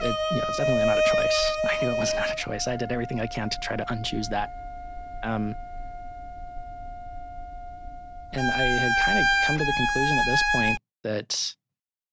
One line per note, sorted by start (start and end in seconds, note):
0.00 2.38 D#5
2.38 8.37 F5
8.37 9.57 G5
9.58 10.77 G#5